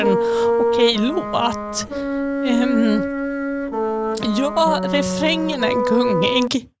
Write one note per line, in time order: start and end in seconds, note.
0.00 0.92 A#3
0.93 1.85 G#3
1.89 3.70 C#4
3.70 4.17 A3
4.18 4.64 G#3
4.64 5.56 F#3
5.57 6.47 B3